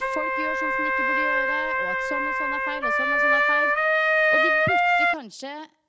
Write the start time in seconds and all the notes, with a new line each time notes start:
0.00 C5
2.81 D5
3.75 D#5
4.68 F5